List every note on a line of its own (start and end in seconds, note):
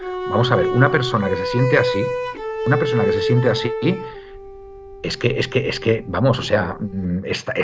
0.00 1.17 F#4
1.17 2.35 B4
2.37 4.12 A4
4.12 7.05 G4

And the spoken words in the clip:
Vamos a ver, una persona que se siente así, una persona que se siente así, es que, es que, es que, vamos, o sea, mm, es,